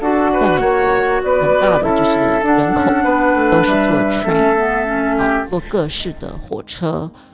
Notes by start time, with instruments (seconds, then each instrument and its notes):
0.00 bassoon D4, clarinet F#4, oboe A4, flute F#5
0.33 oboe B4
0.60 bassoon A#3, oboe C#5
1.23 bassoon B3, oboe B4, flute D5
1.80 bassoon C#4, clarinet E4, oboe A4, flute E5
2.42 bassoon D4, clarinet D4, flute F#5
2.73 bassoon C#4
3.03 bassoon B3, oboe B4
3.34 bassoon A3
3.66 bassoon G3, flute E5
4.24 bassoon A3, clarinet C#4, oboe A4
4.56 clarinet B3
4.85 clarinet C#4
5.17 oboe G4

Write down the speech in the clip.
在美国很大的就是人口 都是坐 train，哦，坐各式的火车，